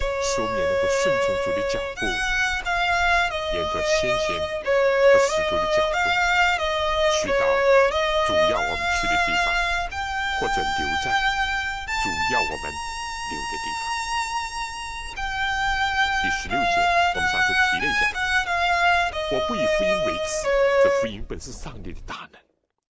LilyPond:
\new Staff \with { instrumentName = "violin" } { \time 4/4 \tempo 4 = 91 cis''2. fis''4 | f''4 dis''2 cis''4 | dis''4 f''4 dis''4 cis''4 | dis''4 f''2 g''4~ |
g''2 a''4 ais''4~ | ais''2. g''4~ | g''4 f''4 fis''4 gis''8 fis''8 | f''4 dis''2 cis''4 | }